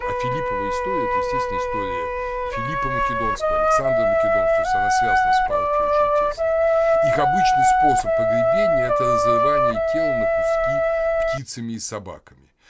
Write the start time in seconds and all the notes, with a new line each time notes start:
0.00 B4
2.52 C#5
3.39 D#5
3.81 E5
4.64 F#5
5.49 D5
6.37 E5
7.17 F#5
8.04 E5
8.88 D5
9.73 E5